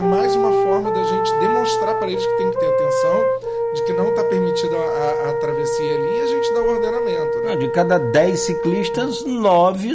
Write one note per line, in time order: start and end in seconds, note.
0.00 0.83 G4
0.83 2.12 A4
2.12 2.54 A#4
2.54 3.40 C5
3.42 9.42 A#4